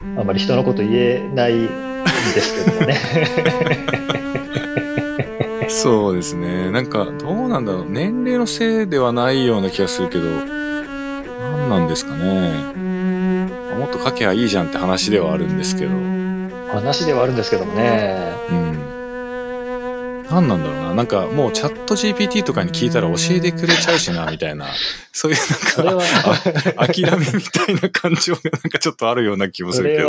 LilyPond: \new Staff \with { instrumentName = "cello" } { \time 4/4 \tempo 4 = 80 g2 c'4 a4 | b4 cis'4 d'4 a4 | d1 | ais4 b8 cis'8 d'8 cis'8 b4 |
cis'4 fis4 b4 cis'4 | fis2 b4 ais8 gis8 | ais4 b2 c'4 | a4 b4 e2 | }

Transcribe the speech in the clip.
あんまり人のこと言えないんですけどもね。そうですね。なんか、どうなんだろう。年齢のせいではないような気がするけど、何なんですかね。あもっと書けばいいじゃんって話ではあるんですけど、話ではあるんですけどもね。うん。何なんだろうな。なんかもうチャット GPT とかに聞いたら教えてくれちゃうしな、みたいな。そういうそれなんか、は、諦めみたいな感情が なんかちょっとあるような気もすそれるけど。